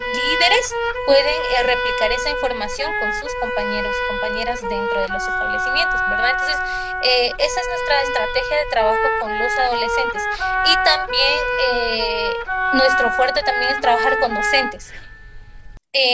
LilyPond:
\new Staff \with { instrumentName = "oboe" } { \time 4/4 \tempo 4 = 130 b'4. ais'8 b'2~ | b'2 gis'4 b'4~ | b'2 ais'4 fis'4~ | fis'1 |
b'2. a'4 | gis'4 ais'4 gis'8 fis'4. | b'2 ais'4 fis'4~ | fis'4 gis'4 a'4 gis'4 | }